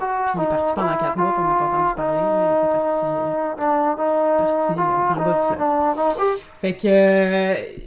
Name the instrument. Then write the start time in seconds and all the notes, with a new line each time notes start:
trombone
0.00 F#4
0.37 D#4
0.79 E4
1.17 F4
1.97 D#4
3.57 D4
3.97 D#4
4.77 F4
5.18 D#4
5.57 D4
5.96 D#4
6.18 G4